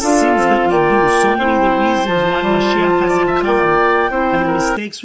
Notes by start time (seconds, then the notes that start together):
0.00 D4 F4 A4 F5
0.37 C4
0.69 A#3 D5 G5
1.37 C4 E4 C5
2.05 F3 F4 A5
2.42 G3
2.75 F3
3.08 D5
3.26 E5
3.44 A#3 D5 G5
4.10 C4 E4 C5
4.46 A#4